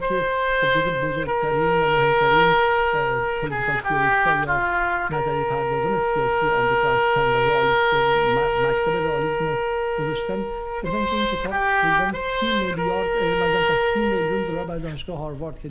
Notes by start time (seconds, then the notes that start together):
0.00 C5
1.26 A#4
3.50 G#4
3.83 G4
4.47 F4
5.11 A#4
10.84 C5
11.50 G4
12.13 C5
12.77 A#4